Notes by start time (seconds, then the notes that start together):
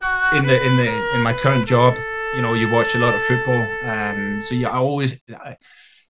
0.01 F#4
0.43 B4
0.85 A#4
1.27 B4
1.66 A4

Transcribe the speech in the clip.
in the in the in my current job, you know, you watch a lot of football. Um, so yeah, I always I,